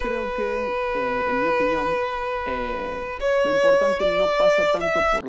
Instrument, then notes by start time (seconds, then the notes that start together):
violin
0.00 B4
3.20 C#5
3.99 D5
4.80 E5